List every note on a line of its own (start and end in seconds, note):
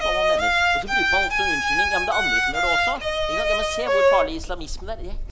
0.00 0.39 D#5
0.39 0.82 F5
0.87 1.30 G5
1.30 2.11 G#5
2.11 2.53 F#5
2.53 2.96 F5
3.00 3.85 D#5
3.85 4.28 C#5